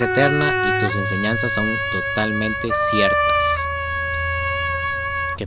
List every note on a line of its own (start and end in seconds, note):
0.00 0.88 F#4
0.88 2.67 C#5
2.69 3.56 D5
3.56 5.35 C#5